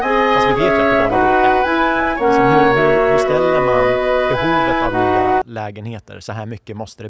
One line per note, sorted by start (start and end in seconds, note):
0.00 0.56 C4
0.00 1.10 G#4
0.00 0.54 D#5
0.00 0.56 G#5
0.55 1.09 C#4
0.55 1.09 C#5
0.55 1.09 E5
1.09 1.63 D#4
1.09 1.64 F#4
1.09 2.16 B4
1.09 1.63 F#5
1.64 2.18 E4
1.64 2.19 E4
1.64 2.18 G#5
2.16 3.24 A#3
2.16 2.73 C#4
2.16 3.24 C#5
2.16 2.73 F#5
2.73 4.35 F#4
2.73 3.28 E5
3.24 4.32 B3
3.24 5.42 B4
3.24 4.33 D#5
4.33 4.90 E4
4.33 4.87 G#5
4.90 5.42 D#4
4.90 5.42 F#4
4.90 5.42 F#5